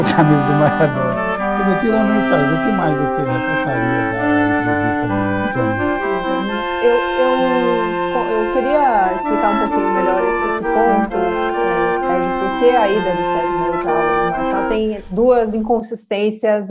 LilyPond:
<<
  \new Staff \with { instrumentName = "flute" } { \time 4/4 \tempo 4 = 130 g'2 d''2 | e''2 g'4 g''4~ | g''4 fis''2 g''4~ | g''2 a''2~ |
a''2~ a''8 g''8 a''4~ | a''2. g''4 | f''8 g''2.~ g''8 | a''2 g''2 | }
  \new Staff \with { instrumentName = "oboe" } { \time 4/4 d'2~ d'8 a'8 g'4~ | g'2. c''4 | a'2. b'4 | c''1~ |
c''1 | e''4 a'4 d''4 g'4 | c''4 d''4 c''2~ | c''4.~ c''16 e''16 d''4 c''8 ais'8 | }
  \new Staff \with { instrumentName = "clarinet" } { \time 4/4 b2 a4 b4 | c'2. dis'4 | e'4 d'2. | e'8 f'8 g'8 e'8 f'2~ |
f'1 | e'4 f'2 e'4 | f'2. e'4 | f'2. e'4 | }
  \new Staff \with { instrumentName = "bassoon" } { \time 4/4 g2 fis4 g4 | c2 c'2 | cis'4 d'4 d4 g4 | c'8 d'8 e'8 c'8 f'2 |
f2 f'4. e'8 | d'8 cis'8 d'8 c'8 ais8 a8 ais8 g8 | a4 ais4 c'2 | f2 ais4 c'4 | }
>>